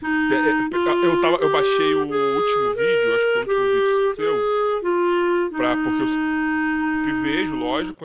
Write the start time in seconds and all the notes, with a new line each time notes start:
0.02 D#4
0.70 F4
1.38 G4
2.08 G#4
2.75 A#4
3.45 G4
4.16 G#4
4.82 F4
5.50 D#4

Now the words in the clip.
É, eu, tava, eu baixei o último vídeo, acho que foi o último vídeo seu, pra, porque eu sempre vejo, lógico,